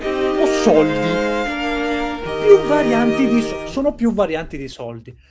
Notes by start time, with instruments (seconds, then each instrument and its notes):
0.00 cello C4, viola D#4, violin G4 D#5
0.35 cello A#3
0.72 cello G#3, violin C5 F5
1.45 cello A#3, viola D4, violin A#4
2.25 cello D#3, viola G4, violin D#5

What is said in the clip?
o soldi. Più varianti di so- sono più varianti di soldi.